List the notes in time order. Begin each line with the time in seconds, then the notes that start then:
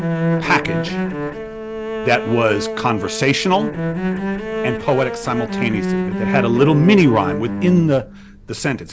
0.00 E3
0.45 D3
0.65 E3
0.88 F#3
1.11 D3
1.32 A3
3.52 D3
3.75 E3
3.95 F#3
4.17 G3
4.39 A3
4.80 A#3
5.28 A3
5.48 G3
5.72 F#3
6.11 G3
6.59 C3
6.99 D3
7.44 G2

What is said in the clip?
package that was conversational and poetic simultaneously, that, that had a little mini rhyme within the the sentence.